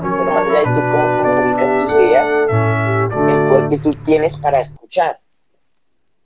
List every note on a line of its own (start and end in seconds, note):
0.00 0.64 F#3
0.00 0.30 C#4
0.00 0.64 A#4
0.00 0.64 C#5
0.30 0.45 D4
0.48 0.63 E4
0.63 1.24 B2
0.63 2.48 D4
0.63 1.57 F#4
0.63 1.23 B4
1.23 1.86 B3
1.23 1.54 D5
1.56 1.85 G4
1.56 1.87 E5
1.85 2.50 A3
1.85 2.78 A4
1.85 2.47 F#5
2.47 3.12 A2
2.47 3.11 C#4
2.47 3.09 E5
2.84 3.11 G4
3.10 3.77 D3
3.10 3.74 A3
3.10 3.72 F#4
3.10 3.72 D5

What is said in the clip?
pero más allá de tú cómo comunicas tus ideas, el poder que tú tienes para escuchar.